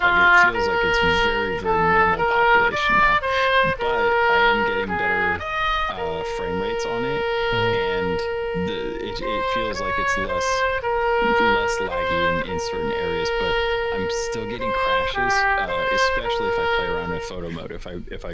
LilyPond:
\new Staff \with { instrumentName = "oboe" } { \time 4/4 \tempo 4 = 111 f'4 ais'2 a'4 | ais'4 d''4 c''4 ais'4~ | ais'4 gis'4 dis''4 ais'4~ | ais'1~ |
ais'4 c''4 cis''4 c''4 | ais'2 c''4 ais'4~ | ais'2. c''4 | g'4 c''4 ais'2 | }